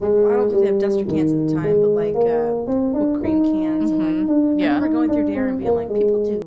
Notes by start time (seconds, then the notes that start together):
0.00 G#3
0.52 G3
1.07 D#3
1.62 G#3
2.14 A#3
2.66 C4
2.93 D4
3.23 D#4
4.28 D4
4.81 D#4
5.08 D4
5.34 C4
5.64 A#3
5.88 G#3